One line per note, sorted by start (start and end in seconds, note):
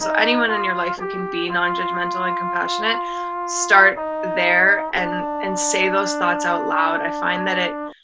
0.00 0.48 D#4
0.48 0.98 F4
1.00 1.49 G4
1.49 3.95 F4
3.95 4.94 D#4
4.96 7.92 D4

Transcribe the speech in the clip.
So, anyone in your life who can be non judgmental and compassionate, start there and and say those thoughts out loud i find that it